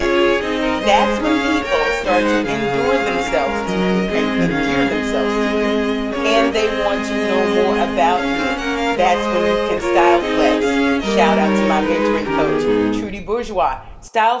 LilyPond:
<<
  \new Staff \with { instrumentName = "violin" } { \time 4/4 \tempo 4 = 147 cis''4 dis''2 f''4 | g''4 gis''8 fis''8 f''2~ | f''4 dis''2 f''4 | dis''2. cis''4 |
dis''1 | f''4 fis''8 f''8 dis''2 | cis''4 dis''4 f''4 dis''4 | cis''4 b'4 ais'8 gis'4. | }
  \new Staff \with { instrumentName = "violin" } { \time 4/4 gis'4. ais'8 c''4 cis''4~ | cis''4 c''4 gis'2 | ais'2 gis'2~ | gis'2.~ gis'8 g'8 |
gis'1~ | gis'4 ais'4 c''2 | ais'4 gis'2 ais'4~ | ais'4. gis'8 g'4 dis'4 | }
  \new Staff \with { instrumentName = "viola" } { \time 4/4 f'4 dis'4 gis'2 | ais'4 dis'4 cis'2~ | cis'2 c'4 cis'4 | c'2. cis'4 |
c'1 | cis'2 gis'2 | f'4 dis'4 cis'4 ais4 | dis'2 cis'8 b4. | }
  \new Staff \with { instrumentName = "cello" } { \time 4/4 cis'4 c'4 gis4 cis'4 | ais4 gis4 cis4 cis'8 c'8 | ais8 gis8 fis4 gis8. f16 dis8 cis8 | gis2. ais4 |
c'4 gis2. | cis'8 c'8 ais4 gis2 | ais4 c'4 cis'4 g4~ | g4 gis4 dis4 gis,4 | }
>>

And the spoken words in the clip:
it. That's when people start to endure themselves to you and endear themselves to you. And they want to know more about you. That's when you can style flex. Shout out to my mentoring coach, Trudy Bourgeois. Style